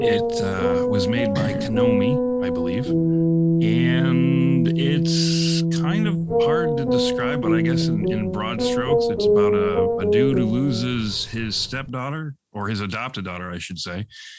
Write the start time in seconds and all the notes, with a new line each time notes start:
0.00 A#3
0.59 B3
1.15 C#4
1.74 B3
2.85 E3
6.30 A#3
6.86 B3
7.43 E3
8.02 F#3
8.57 B3
8.87 A#3
9.17 G#3
9.74 A#3
10.01 G#3
10.32 F#3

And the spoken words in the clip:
It uh, was made by Konami, I believe, and it's kind of hard to describe, but I guess in, in broad strokes, it's about a, a dude who loses his stepdaughter or his adopted daughter, I should say,